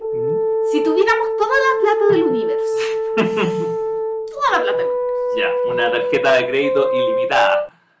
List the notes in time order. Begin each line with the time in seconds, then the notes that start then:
0.00 A4
4.47 B4
6.60 C5
7.31 D5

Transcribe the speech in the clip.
Mm. Si tuviéramos toda la plata del universo, toda la plata del universo, Ya, una tarjeta de crédito ilimitada.